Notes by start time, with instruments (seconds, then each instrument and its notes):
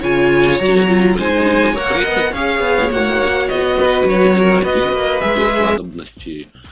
0.00 cello C#3, viola F4, violin C#5 G#5
0.58 cello F#3, viola F#4, violin A#5
0.87 viola F4
1.17 cello G#3, viola D#4, violin C5 G#5
1.72 cello A#3, viola A#4, violin C#5 F#5
2.03 cello B3, violin D#5
2.31 cello C#4, viola G#4, violin C#5 F5
2.59 cello B3
2.91 cello A#3, viola F#4, violin F#5
3.48 cello B3, violin D#5
3.78 violin B4
4.03 cello F#3, violin C#5
4.38 violin A#4
4.61 cello B3, violin B4 D#5
4.92 cello A#3
5.19 cello G#3, viola G#4, violin E5